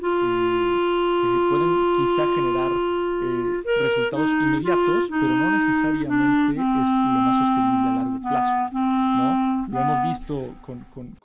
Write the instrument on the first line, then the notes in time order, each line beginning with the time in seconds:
clarinet
0.00 F4
3.64 A#4
4.12 D#4
4.61 F4
5.08 D#4
6.05 D4
6.53 C4
8.21 B3
8.71 C4
9.69 B3